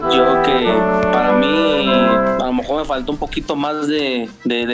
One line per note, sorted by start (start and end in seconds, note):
0.00 0.62 E3
0.00 0.61 B3
0.00 0.61 E4
0.00 0.60 G4
0.60 1.24 F#3
0.60 1.21 A3
0.60 1.83 D4
0.60 1.20 A4
1.21 2.43 G3
1.21 1.85 G3
1.21 1.84 B4
1.83 2.47 C3
1.83 2.43 E4
1.83 2.46 C5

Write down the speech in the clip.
Yo que para mí a lo mejor me faltó un poquito más de, de- de